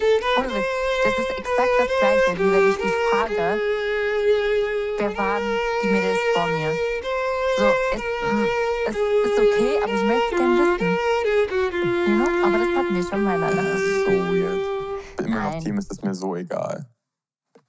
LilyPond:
\new Staff \with { instrumentName = "violin" } { \time 4/4 \tempo 4 = 128 a'8 b'8 c''2 b'4 | c''4 g'4 ais'4 gis'4~ | gis'2. ais'4~ | ais'2. c''4~ |
c''4 ais'2 gis'4~ | gis'4 ais'4 f'4 ais'4 | gis'8 fis'8 f'2. | g'1 | }